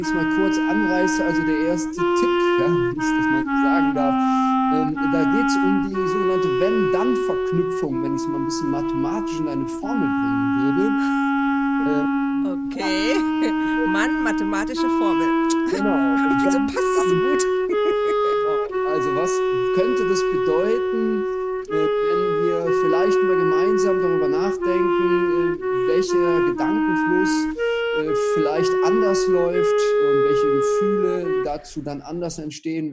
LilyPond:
\new Staff \with { instrumentName = "clarinet" } { \time 4/4 \tempo 4 = 61 dis'2 f'4 dis'8 cis'8 | c'4 cis'4 fis'2 | e'2 cis'2~ | cis'4 dis'2 e'4 |
cis'4 fis'4 gis'4 fis'4~ | fis'2 gis'4 fis'4~ | fis'4 f'4 fis'8 f'8 dis'4 | ais'8 gis'8 fis'4 gis'4.~ gis'16 fis'16 | }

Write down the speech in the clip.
ich es mal kurz anreiße, also der erste Tipp, ja, wenn ich das mal so sagen darf, ähm, da geht es um die sogenannte Wenn-Dann-Verknüpfung, wenn ich es mal ein bisschen mathematisch in eine Formel bringen würde. Ähm, okay. Ja. Mann, mathematische Formel. Genau. Wieso dann, passt das so gut? genau. Also was könnte das bedeuten, äh, wenn wir vielleicht mal gemeinsam darüber nachdenken, äh, welcher Gedankenfluss äh, vielleicht anders läuft und welche Gefühle dazu dann anders entstehen,